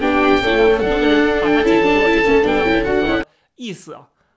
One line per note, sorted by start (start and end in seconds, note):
0.00 0.41 B3
0.00 0.41 D4
0.00 0.42 G4
0.00 0.80 G5
0.42 0.83 A3
0.42 0.82 C#4
0.42 3.23 A4
0.80 1.62 D4
0.80 1.64 D4
0.80 1.41 F#5
1.45 1.65 G5
1.62 2.23 C#4
1.62 1.83 E4
1.62 2.46 A5
1.83 2.03 D4
2.04 2.24 E4
2.24 2.43 A3
2.24 2.42 C#4
2.42 2.63 B3
2.42 2.62 D4
2.42 2.83 G5
2.64 2.84 C#4
2.64 2.84 E4
2.83 3.06 D4
2.83 3.05 F#4
2.83 3.23 F#5
3.05 3.23 C#4
3.05 3.23 E4